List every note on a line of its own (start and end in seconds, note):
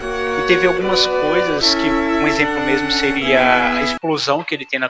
0.00 0.81 A#3
0.00 1.60 F#4
0.00 0.81 C#5
0.00 0.80 F#5
0.81 1.61 B3
0.81 1.61 B4
0.81 1.60 D5
1.60 2.40 C#4
1.60 2.39 E4
1.60 3.21 A4
1.60 2.40 E5
2.39 2.79 D4
2.39 3.20 D4
2.39 3.21 F#5
2.81 3.21 C#4
3.21 3.98 B3
3.21 3.98 E4
3.21 3.98 G#4
3.21 3.98 E5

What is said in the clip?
e teve algumas coisas que, um exemplo mesmo seria a explosão que ele tem na